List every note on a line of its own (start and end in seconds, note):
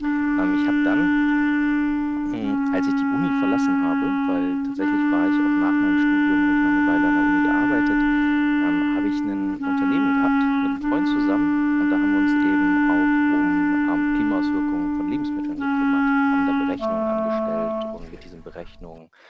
0.00 2.38 D4
2.38 4.77 C#4
4.77 9.57 D4
9.58 10.78 C#4
10.79 15.57 D4
15.57 16.77 C#4
16.77 17.97 A3